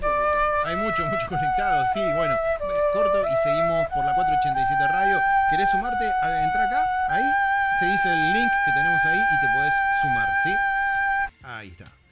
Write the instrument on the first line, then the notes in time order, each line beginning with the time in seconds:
flute
0.01 D5
0.65 E5
1.29 F#5
1.94 E5
2.59 D5
3.23 E5
3.89 F#5
4.53 G5
5.82 F#5
7.08 G5